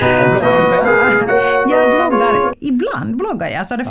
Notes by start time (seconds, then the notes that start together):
0.00 B2 D#4 F#4 B4
0.41 B3 F#4 B4 D#5
0.84 A#3 G#4 F5
1.06 G#3
1.26 A#3 F#4 C#5 F#5
1.67 B3 B4 D#5
2.10 F4 G#4 C#5
2.33 C#4
2.43 B3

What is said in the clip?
Vad bloggar du själv? Jag bloggar, ibland bloggar jag, så det ja.